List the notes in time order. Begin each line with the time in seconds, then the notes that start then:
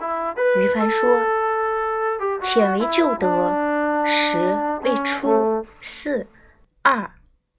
0.00 E4
0.36 B4
0.79 A4
2.19 G4
2.41 F#4
2.79 E4
3.20 D4
4.82 C#4
5.23 A3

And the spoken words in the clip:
于凡说：“浅为旧德，十未出，四二